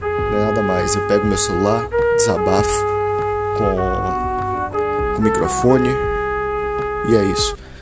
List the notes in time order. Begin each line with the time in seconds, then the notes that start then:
0.01 G#4
1.90 A#4
2.35 G#4
3.76 F#4
4.73 G#4
5.21 A4
5.43 F#4
5.68 G#4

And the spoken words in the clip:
Não é nada mais. Eu pego meu celular, desabafo com, com microfone. E é isso.